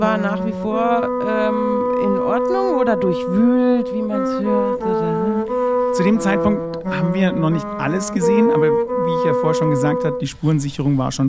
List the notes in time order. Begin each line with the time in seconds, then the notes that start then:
0.00 F#3
0.68 B3
4.09 C4
4.43 B3
4.79 A3
5.46 B3
6.12 E3
6.84 F#3
7.49 G#3
8.19 A#3
8.86 B3